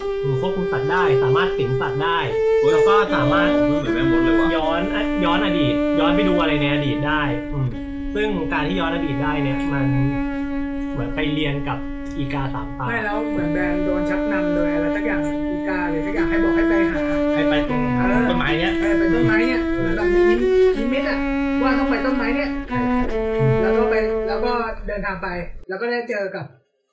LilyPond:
\new Staff \with { instrumentName = "viola" } { \time 4/4 \tempo 4 = 78 g'2. a'4 | d'4 e'4 d'2~ | d'2 cis'2~ | cis'1~ |
cis'4 d'2.~ | d'4 e'4 d'4 b4 | e'2 f'8 fis'8 cis'4~ | cis'4. b8 a2 | }